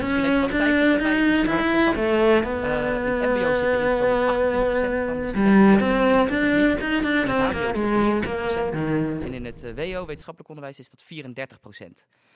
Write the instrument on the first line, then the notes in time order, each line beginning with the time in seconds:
cello
0.00 C#4
0.51 D4
0.99 D#4
1.46 E4
1.95 A3
2.43 B3
5.34 G3
5.80 C4
6.29 D4
6.80 D#4
7.02 D4
7.27 C4
7.52 A#3
7.74 G#3
8.25 A#3
8.72 D#3